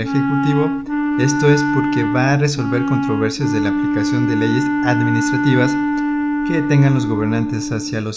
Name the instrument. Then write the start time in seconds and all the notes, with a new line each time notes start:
clarinet
0.00 C#4
0.84 D4
2.52 C#4
3.35 D4